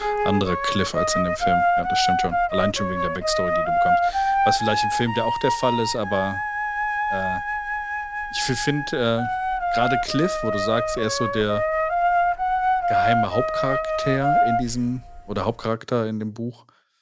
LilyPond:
\new Staff \with { instrumentName = "flute" } { \time 4/4 \tempo 4 = 131 gis'4 cis''4 dis''4 f''4 | fis''4 f''8 dis''8 cis''4 dis''4 | f''4 g''4 gis''4 ais''4~ | ais''4 gis''2.~ |
gis''1 | fis''4 f''4 dis''2 | cis''4 dis''4 f''4 fis''4 | f''4 dis''2 f''4 | }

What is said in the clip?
anderer Cliff als in dem Film. Ja, das stimmt schon. Allein schon wegen der Backstory, die du bekommst. Was vielleicht im Film ja auch der Fall ist, aber äh, ich finde äh, gerade Cliff, wo du sagst, er ist so der geheime Hauptcharakter in diesem oder Hauptcharakter in dem Buch.